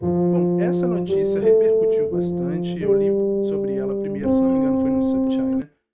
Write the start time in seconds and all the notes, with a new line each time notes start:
0.01 F3
1.07 G3
1.41 A3
2.11 F3
2.80 G3
4.23 C4